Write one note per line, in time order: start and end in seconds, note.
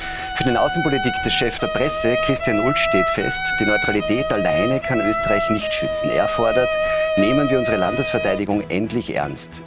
0.00 1.58 F#5
1.58 2.38 D#5
2.39 3.18 E5
3.18 3.98 F#5
3.99 4.79 D#5
4.81 5.60 E5
5.60 8.39 D#5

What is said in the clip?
Für den Außenpolitik des Chefs der Presse, Christian Ulsch, steht fest, die Neutralität alleine kann Österreich nicht schützen. Er fordert, nehmen wir unsere Landesverteidigung endlich ernst.